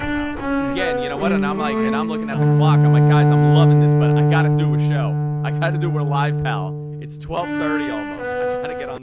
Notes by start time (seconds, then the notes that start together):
0.00 D4
0.40 C#4
0.77 B3
1.19 G3
1.57 A3
2.34 D3
7.41 D4
8.18 B3